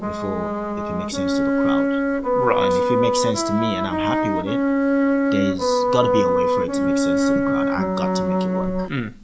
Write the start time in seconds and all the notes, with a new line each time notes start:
0.00 G#3
1.11 C#4
2.23 B3
3.33 E4
3.89 D#4
4.44 C#4
5.58 B3
6.66 C#4
7.77 F#3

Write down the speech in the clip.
before it can make sense to the crowd. Right. And if it makes sense to me and I'm happy with it, there's got to be a way for it to make sense to the crowd. I got to make it work, Mm.